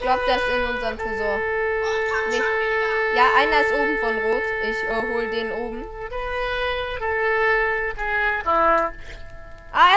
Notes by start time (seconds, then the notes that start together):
0.00 B4
0.97 A4
6.10 B4
7.00 A4
7.96 G#4
8.44 E4